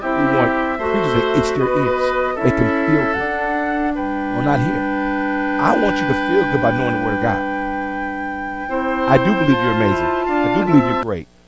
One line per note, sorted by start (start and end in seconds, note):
0.00 0.78 C4
0.00 0.78 E4
0.00 0.78 G4
0.00 1.58 E5
0.78 1.57 A3
0.78 2.36 F#4
0.78 1.57 C5
1.58 2.36 B3
1.58 2.34 B4
1.58 2.37 D#5
2.34 3.15 C#4
2.34 3.15 E4
2.34 3.92 A4
2.34 3.13 E5
3.13 8.69 D4
3.13 3.97 D4
3.13 3.92 F#5
3.95 8.68 G3
3.95 8.68 B4
3.95 9.48 G5
8.68 9.47 C4
8.68 9.46 E4
8.68 10.25 C5
9.46 11.03 F4
9.46 9.89 F4
9.46 11.03 A5
9.89 10.27 E4
10.25 10.67 D4
10.25 10.65 F5
10.66 11.03 C4
10.66 11.03 E5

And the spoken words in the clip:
who want preachers that itch their ears, make them feel good. Well, not here. I want you to feel good by knowing the Word of God. I do believe you're amazing. I do believe you're great.